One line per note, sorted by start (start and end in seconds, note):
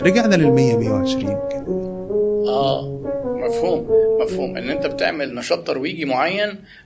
0.00 0.38 C#4
0.42 0.84 A#3
0.85 1.23 C4
1.23 1.65 C#4
1.67 2.08 F#3
2.08 2.60 G#3
2.60 3.02 C#3
3.04 3.23 C#4
3.23 3.43 B3
3.43 3.84 A#3
3.88 4.29 A3
4.29 4.68 F#3
4.68 5.10 C#4